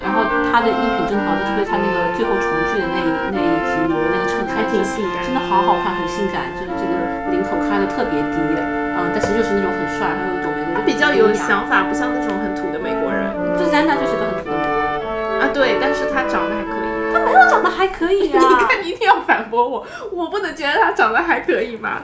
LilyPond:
<<
  \new Staff \with { instrumentName = "flute" } { \time 4/4 \tempo 4 = 108 c''4 f''4 g''4 a''4 | g''2 f''4 g''4~ | g''4 a''2. | f''1~ |
f''2 fis''2~ | fis''2. e''4 | d''4 e''4 fis''4 e''4 | d''2 cis''2 | }
  \new Staff \with { instrumentName = "oboe" } { \time 4/4 g'4 c''4 ais'4 a'4 | d''4 c''8 ais'8 a'4 d''4 | c''1 | a'1~ |
a'1~ | a'1~ | a'8 b'8 cis''4 d''4 cis''4 | a'4 b'4 a'2 | }
  \new Staff \with { instrumentName = "clarinet" } { \time 4/4 dis'8 d'8 c'4 d'8 e'8 f'4~ | f'4 e'4 f'2 | e'4 f'2. | e'4 d'2.~ |
d'1~ | d'2. cis'4 | d'4 g'4 a'4. g'8 | fis'4 e'2. | }
  \new Staff \with { instrumentName = "bassoon" } { \time 4/4 c'8 ais8 a4 g4 f4 | ais4 c'4 d'8 c'8 ais4 | c'4 f2. | cis'4 d'2 d4~ |
d1~ | d4 d'2 a8 g8 | f4 e4 d4 a4 | d4 gis4 a2 | }
>>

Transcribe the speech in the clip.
然后他的衣品真的很好，就特别他那个最后重聚的那一那一集里面那个衬衫真挺性感真的好好看，很性感，就是这个领口开的特别低，啊、但是又是那种很帅，还有一朵玫瑰，就比较有。想法，不像那种很土的美国人就 Zanda 就是个很土的美国人啊，啊。对，但是他长得还可以啊。他没有长得还可以啊 你啊，看，你一定要反驳我，我不能觉得他长得还可以吗？